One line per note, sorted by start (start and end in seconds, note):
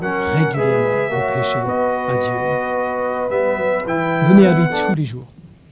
0.00 0.55 F#3
0.00 0.56 C#4
0.00 0.56 A#4
0.00 0.54 F#5
0.54 1.08 G#3
0.54 1.11 G#4
0.54 1.11 B4
0.54 1.64 E5
1.08 1.63 A#3
1.08 3.29 F#4
1.08 1.64 C#5
1.64 3.29 B3
1.64 4.67 B4
1.64 3.30 D#5
3.29 3.56 G3
3.29 3.84 B3
3.29 3.85 E5
3.56 3.84 F#3
3.86 4.41 E3
3.86 4.70 E4
3.86 4.41 G5
4.41 4.94 B3
4.41 4.94 F#5
4.70 4.94 D4
4.70 4.94 A4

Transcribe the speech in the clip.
régulièrement vos péchés à Dieu. Venez à lui tous les jours